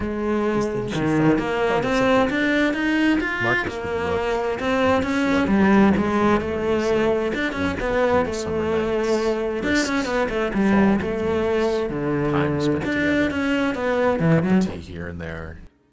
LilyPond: \new Staff \with { instrumentName = "cello" } { \time 4/4 \tempo 4 = 131 gis2 dis4 ais4 | c'4 d'4 dis'4 f'4 | ais2 c'4 cis'4 | g4 gis4 a2 |
d'8 cis'8 b4 a2~ | a4 d'8 cis'8 b8 a8 g4 | a2 d2 | d'4 cis'4 b4 e8 fis8 | }